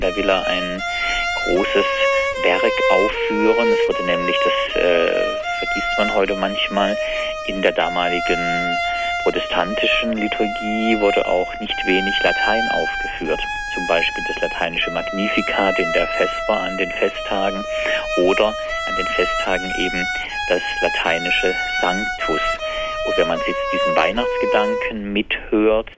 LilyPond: \new Staff \with { instrumentName = "violin" } { \time 4/4 \tempo 4 = 77 dis''4 f''4 cis''4 c''4 | ais'4 cis''4 dis''4 f''4 | dis''2 f''2 | dis''4 f''2 g''4~ |
g''4 gis''2 e''4~ | e''2 dis''2 | e''4 fis''4 gis''4 fis''4~ | fis''8 e''8 dis''4 cis''4 b'4 | }